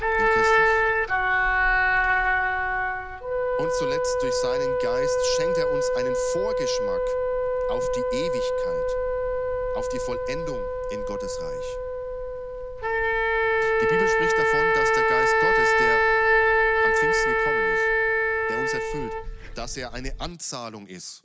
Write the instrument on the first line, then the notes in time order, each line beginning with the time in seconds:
oboe
0.00 A4
1.08 F#4
3.20 B4
12.82 A4